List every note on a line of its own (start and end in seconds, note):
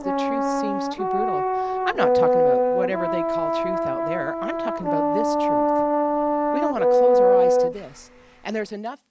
0.00 0.97 C#4
0.97 1.94 F#4
1.94 2.90 B3
2.90 4.82 E4
4.82 6.75 D4
6.75 7.72 B3